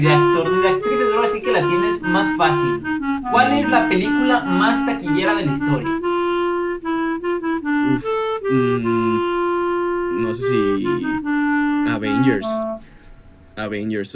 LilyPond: \new Staff \with { instrumentName = "clarinet" } { \time 4/4 \tempo 4 = 150 f'4 fis'4 gis'4. fis'8 | f'4 dis'4 f'4 dis'8 cis'8 | b4 dis'4 d'4 cis'4~ | cis'8 d'8 e'8 cis'8 d'8 e'8 f'4~ |
f'4 e'4 f'8 e'8 d'4 | a'4 g'4 f'2~ | f'2 g'4 f'8 dis'8 | d'2 cis'4 a4 | }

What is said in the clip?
de actor ni de actrices, ahora sí que la tienes más fácil. ¿Cuál Mm. es la película más taquillera de la historia? Uf. mm, no sé si. Avengers. Avengers